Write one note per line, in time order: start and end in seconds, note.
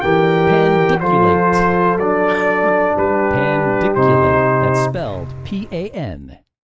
0.00 1.00 E3
0.00 1.00 G4
0.00 1.01 A#4
0.00 0.98 G5
1.00 1.96 F3
1.00 1.99 F4
1.00 2.97 A4
1.00 1.98 C5
1.96 2.95 F#3
1.96 3.96 D4
1.96 2.97 D5
2.97 3.95 G3
2.97 4.94 G4
2.97 3.94 B4
3.94 4.94 C3
3.94 4.94 D#4
3.94 4.93 C5